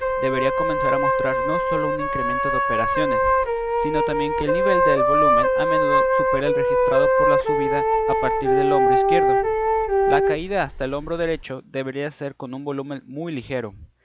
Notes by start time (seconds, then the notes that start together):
0.00 C5
1.98 C#5
2.95 C5
3.45 A#4
4.46 C5
4.95 D5
5.42 C5
6.43 B4
6.92 C5
7.44 A4
8.44 G4
9.43 A4
9.87 G4